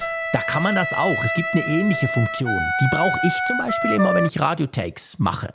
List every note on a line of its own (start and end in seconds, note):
0.00 2.43 E5
2.44 3.67 F#5
3.67 3.97 E5
3.97 4.28 D5